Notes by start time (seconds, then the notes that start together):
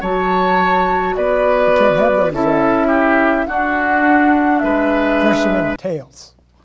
0.00 F#3 F#4 C#5 A5
1.15 B3 B4 D5
2.31 C#4 E4 A4 E5
2.87 G4
3.46 D4 F#4 F#5
4.59 G#3 B4 E5